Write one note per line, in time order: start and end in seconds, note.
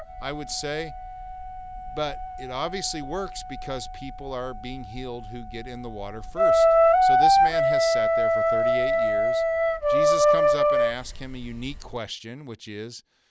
0.00 6.35 F#5
6.36 6.93 E5
6.93 7.21 F#5
7.21 7.50 G5
7.51 9.80 E5
9.80 10.96 D5